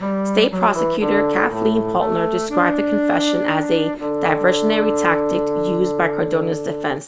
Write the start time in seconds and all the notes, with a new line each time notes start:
0.00 G3
0.51 F#3
0.73 E3
1.00 D3
1.49 A2
1.99 A3
2.49 D4
3.99 D3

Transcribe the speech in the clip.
State prosecutor Kathleen Paltner described the confession as a diversionary tactic used by Cardona's defense